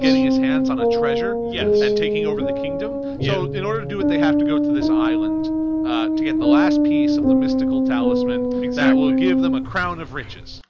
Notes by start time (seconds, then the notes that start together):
0.00 C4
0.78 A#3
1.60 G#3
2.39 C#4
3.21 C#3
3.99 D4
4.80 D#4
6.41 D4
7.23 C4
8.00 B3
8.80 C4